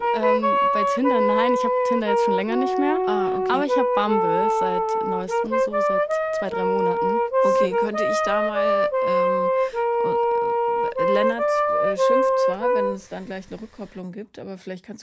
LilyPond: \new Staff \with { instrumentName = "saxophone" } { \time 4/4 \tempo 4 = 148 ais'8 b'8 cis''4. b'4.~ | b'4 ais'4 fis'2~ | fis'4 b'4 a'2~ | a'4 ais'8 c''8 d''4 dis''4 |
ais'2 c''4 ais'8 dis''8~ | dis''4 d''4 c''2 | ais'2. c''4 | d''4. c''4. b'4 | }